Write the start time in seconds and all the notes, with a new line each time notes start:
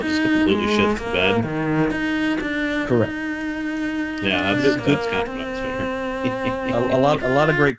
0.01 D#4
0.49 G#3
0.98 A#3
1.43 D#3
1.90 D#4
2.40 D4
2.89 D#4
4.31 D4
4.78 A#3
5.26 C4
7.20 F4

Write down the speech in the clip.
it just completely shits the bed. Correct. Yeah, that's good, good. that's kind of what I was figuring. A, a, lot a lot of great